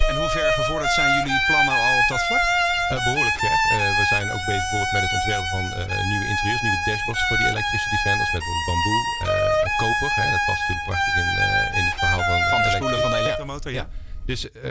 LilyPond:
\new Staff \with { instrumentName = "violin" } { \time 4/4 \tempo 4 = 143 dis''2 f''4 g''4 | gis''4 f''2 fis''8 gis''8 | a''4 gis''4 fis''2~ | fis''2 gis''2~ |
gis''4 fis''4 gis''2 | ais''2 dis''4 gis''4~ | gis''2 g''2 | gis''8 g''8 f''4. dis''4. | }